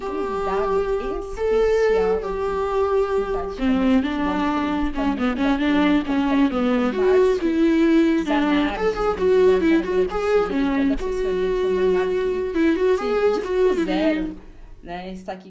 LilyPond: \new Staff \with { instrumentName = "viola" } { \time 4/4 \tempo 4 = 134 g'2. a'4~ | a'4 g'2. | c'4 d'2 cis'8 b8 | cis'8 d'4 cis'4 b4 fis'8~ |
fis'8 e'2 d'4 a'8 | gis'8 fis'4 e'8 fis'8 gis'4 cis'8~ | cis'8 fis'2.~ fis'8 | e'8 fis'8 gis'4 fis'8. e'16 dis'4 | }